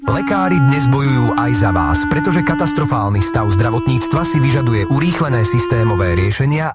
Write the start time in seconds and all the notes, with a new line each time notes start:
0.00 C#4
1.02 D4
3.13 E4
5.26 F4